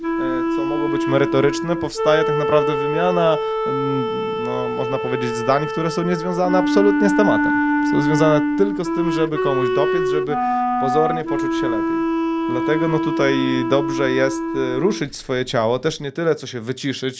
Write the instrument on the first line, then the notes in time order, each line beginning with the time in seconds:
clarinet
0.00 E4
1.94 A4
6.44 D4
8.81 E4
9.32 F#4
10.26 B3
11.23 E4